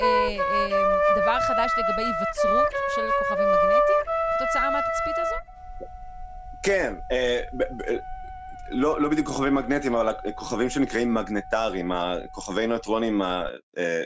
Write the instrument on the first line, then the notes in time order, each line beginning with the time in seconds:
flute
0.00 B4
0.36 C#5
0.70 D5
1.33 E5
2.36 D5
2.72 C#5
3.36 D5
4.05 E5
5.39 F#5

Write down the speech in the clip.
אה, דבר חדש לגבי היווצרות של כוכבים מגנטיים, כתוצאה מהתצפית הזו? כן, אה, לא, לא בדיוק כוכבים מגנטיים, אבל כוכבים שנקראים מגנטריים, כוכבי נויטרונים אה,